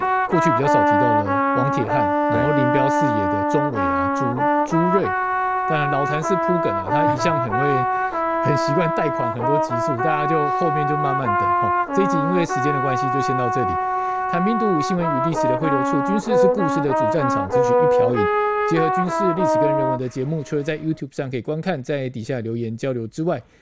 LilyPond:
\new Staff \with { instrumentName = "trombone" } { \time 4/4 \tempo 4 = 96 fis'8 e'8 d'4 cis'4 d'4~ | d'2 cis'4 d'8 e'8 | fis'2 e'4 d'8 e'8 | fis'4 e'2 dis'8 e'8 |
fis'2 f'4 cis'4 | fis'1 | e'8 dis'8 cis'4 b8 cis'8 dis'8 cis'8 | b4 gis'4 fis'8 e'8 dis'4 | }